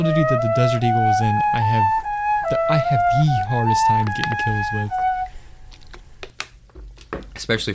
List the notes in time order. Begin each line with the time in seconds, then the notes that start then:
0.00 D#5
0.38 E5
0.79 F#5
1.20 G#5
1.60 A5
2.03 G#5
2.44 E5
2.83 F5
3.25 F#5
3.46 G#5
3.64 A5
4.05 G#5
4.88 F#5